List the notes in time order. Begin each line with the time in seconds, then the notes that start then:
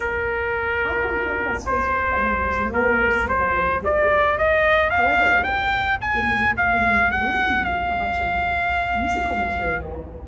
0.00 A#4
1.66 C5
2.73 A#4
3.28 C5
3.84 D5
4.38 D#5
4.90 F5
5.43 G5
6.00 G#5
6.57 F5
7.11 F#5
7.64 F5